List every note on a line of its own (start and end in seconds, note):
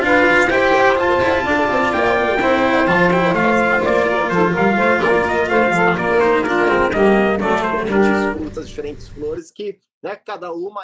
0.00 0.48 D4
0.00 0.48 F4
0.00 0.49 B4
0.00 0.50 F5
0.49 0.96 E4
0.49 0.95 G4
0.49 1.44 C5
0.49 0.98 G5
0.95 2.38 F4
0.95 1.20 F4
0.95 1.92 A5
1.21 1.45 E4
1.44 1.68 D4
1.44 2.39 D5
1.68 1.92 C4
1.92 2.40 A#3
1.92 2.87 G5
2.41 2.87 C4
2.41 2.87 E4
2.41 4.08 C5
2.87 3.33 F3
2.87 3.11 F4
2.87 3.10 A5
3.11 3.34 E4
3.11 3.34 G5
3.33 3.80 A3
3.33 6.20 F4
3.33 3.82 F5
3.85 4.30 A#3
3.85 4.29 D5
4.08 4.32 A#4
4.29 4.54 F3
4.29 4.51 A4
4.29 4.53 C5
4.51 4.76 G3
4.51 4.75 A#4
4.51 5.02 F5
4.76 5.00 A3
4.76 5.00 C5
5.01 5.49 A#3
5.01 5.49 A#4
5.01 5.26 D5
5.28 5.49 D#5
5.49 5.72 A3
5.49 5.73 C5
5.49 5.96 F5
5.72 5.95 F3
5.72 5.95 A4
5.95 6.68 A#3
5.95 6.43 A#4
5.95 6.20 D5
6.20 6.46 D#4
6.20 6.43 C5
6.43 6.68 D4
6.43 6.92 F4
6.43 6.91 A#4
6.68 6.94 G#3
6.68 6.91 C4
6.92 7.39 G3
6.92 7.39 A#3
6.92 7.38 G4
6.92 7.39 D#5
7.38 7.85 F#3
7.38 7.87 A3
7.38 7.86 A4
7.38 7.62 D5
7.62 7.86 C5
7.85 8.33 G3
7.85 8.37 D4
7.85 8.38 G4
7.85 8.38 A#4